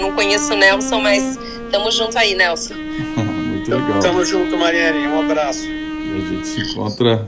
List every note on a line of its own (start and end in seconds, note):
0.00 0.67 D4
0.67 1.35 C4
1.35 2.69 A#3
2.70 3.71 D#4
3.72 4.04 D4
4.04 4.71 D#4
4.72 5.39 D4
5.39 6.74 D#4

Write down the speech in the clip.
não conheço o Nelson, mas estamos junto aí, Nelson. Muito legal. Tamo junto, Mariane. Um abraço. E a gente se encontra,